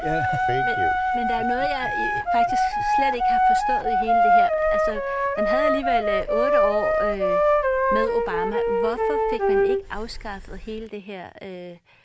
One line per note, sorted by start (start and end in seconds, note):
0.00 1.78 F#5
1.78 2.23 G#5
2.25 2.47 F5
2.47 2.69 F#5
2.70 3.15 G#5
3.18 3.58 F#5
3.58 3.81 G#5
3.82 4.05 F#5
4.06 4.48 F5
4.48 4.93 D#5
4.93 5.35 C#5
5.35 5.80 D#5
5.82 6.01 F5
6.01 6.23 D#5
6.27 6.70 D5
6.70 7.15 D#5
7.18 7.62 D5
7.62 8.06 C5
8.06 8.29 A#4
8.29 8.50 A4
8.50 8.95 A#4
8.96 9.38 A4
9.38 9.83 G4